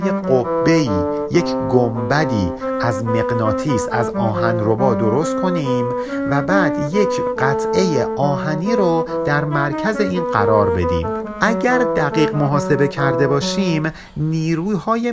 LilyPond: \new Staff \with { instrumentName = "bassoon" } { \time 4/4 \tempo 4 = 139 g8 fis8 e4 d4 c4~ | c8 b,8 c4 c'4 b4 | c'8 b8 a8 g8 f4 g4 | c'4 b4 cis'4 d'4 |
b4 a2 fis4 | b4 e4 e'8 dis'8 cis'8 b8 | ais4 b8 a8 gis8 fis8 e4 | a8 gis8 fis4 e4 fis4 | }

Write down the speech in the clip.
یک قبهی یک گنبدی از مغناطیس از آهن ربا درست کنیم و بعد یک قطعه آهنی رو در مرکز این قرار بدیم. اگر دقیق محاسبه کرده باشیم نیروهای